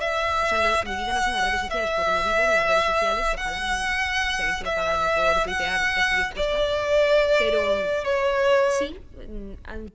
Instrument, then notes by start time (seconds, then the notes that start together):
violin
0.00 E5
0.85 F#5
1.69 E5
3.36 F#5
4.65 E5
5.47 F#5
6.36 D5
8.04 C#5